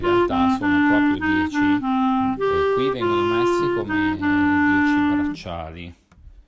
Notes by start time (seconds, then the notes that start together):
0.01 F4
0.29 C4
0.59 D4
1.18 D#4
1.51 D4
1.80 C4
2.37 G4
2.98 F4
3.85 D#4
4.19 D4